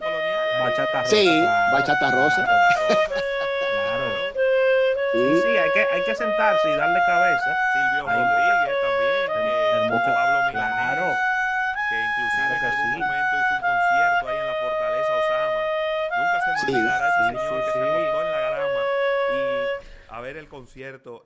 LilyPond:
\new Staff \with { instrumentName = "clarinet" } { \time 4/4 \tempo 4 = 97 dis''2 f''4 fis''4 | f''8 dis''8 cis''2 c''4 | cis''2 dis''4 f''4 | fis''4 f''4 cis''4 dis''4 |
f''4 fis''2 gis''4~ | gis''4 fis''4 f''4 dis''4~ | dis''2 f''8 fis''16 gis''16 fis''8 f''8 | dis''2 cis''2 | }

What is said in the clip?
colonial. Bachata Rosa. Sí, Bachata Rosa. Bachata Rosa. claro. Sí. sí, hay que, hay que sentarse y darle cabeza. Silvio Rodríguez también, que Pablo Milanés. Claro que inclusive en algún momento hizo un concierto ahí en la Fortaleza Osama. Nunca se me olvidará ese señor que se acostó en la grama y a ver el concierto